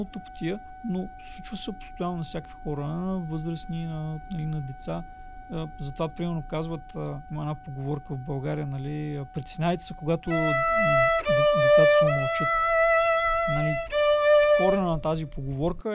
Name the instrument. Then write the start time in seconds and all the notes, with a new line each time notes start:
violin
0.00 F#5
10.30 E5
11.25 D5
12.08 E5
13.91 D5